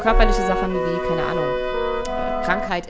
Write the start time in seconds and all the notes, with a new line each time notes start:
0.00 A#3 F#4 C#5 F#5
0.68 B3 B4 D#5
1.71 A#3
2.02 G#3 B3 E5